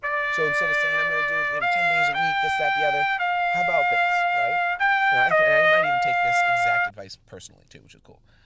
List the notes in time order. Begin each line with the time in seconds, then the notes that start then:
0.02 D5
1.60 F5
2.14 G5
3.19 F5
4.79 G5
5.30 D#5
5.83 F5